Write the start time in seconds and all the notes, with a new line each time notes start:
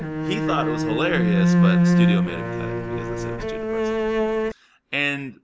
0.00 D#3
1.13 F3
2.26 A#2
3.41 A3